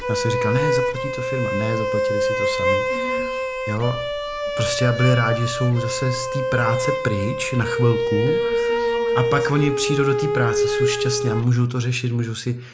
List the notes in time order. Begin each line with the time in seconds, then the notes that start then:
0.00 B4
0.93 C5
3.81 D5
5.74 C5
7.62 A#4
9.52 G#4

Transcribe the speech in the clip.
Já jsem říkal, ne, zaplatí to firma. Ne, zaplatili si to sami. Mm-hmm. Jo, prostě a byli rádi, že jsou zase z té práce pryč na chvilku. A pak oni přijdou do té práce, jsou šťastní a můžou to řešit, můžou si